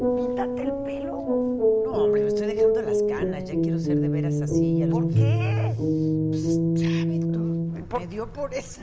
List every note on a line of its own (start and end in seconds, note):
0.00 0.63 B3
0.63 1.27 C#4
1.27 1.59 B3
1.59 1.91 A3
1.93 2.56 G#3
2.56 2.84 A3
2.84 3.16 G#3
3.20 3.52 F#3
3.52 3.83 E3
3.83 4.48 D3
4.50 5.13 E3
5.13 5.77 A2
5.78 6.42 D#3
6.42 7.71 E3